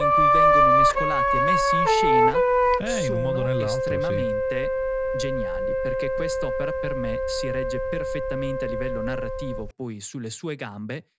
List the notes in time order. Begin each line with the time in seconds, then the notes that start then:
0.00 D5
0.95 C#5
1.85 A4
2.33 B4
2.79 C5